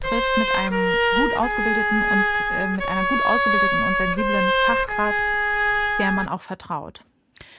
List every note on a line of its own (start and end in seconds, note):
0.03 0.70 C5
0.70 1.40 A#4
1.41 2.79 G#4
2.79 4.17 C#5
4.17 4.86 C5
4.87 6.27 G#4